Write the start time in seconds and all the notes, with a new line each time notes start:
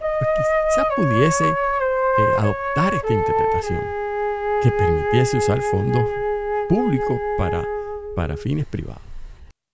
0.00 D#5
0.90 C#5
1.80 C5
2.42 C#5
3.03 A4
3.62 G#4